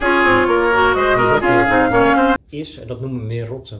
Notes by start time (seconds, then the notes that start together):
0.00 C#4 F4 G#4 C#5
0.24 C4
0.47 A#3 A#4
0.72 F#4
0.93 G#3 C5 D#5
1.17 A#4
1.39 C#4 F4 G#4 F5
1.68 C4 D#4
1.90 A#3 C#4 C#5
2.15 C4 C5